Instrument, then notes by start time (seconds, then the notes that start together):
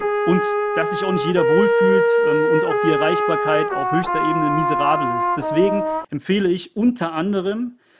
trombone
0.00 G#4
1.35 A#4
2.69 G#4
3.70 F#4
4.05 F4
5.40 D#4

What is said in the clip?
und dass sich auch nicht jeder wohlfühlt ähm, und auch die Erreichbarkeit auf höchster Ebene miserabel ist. Deswegen empfehle ich unter anderem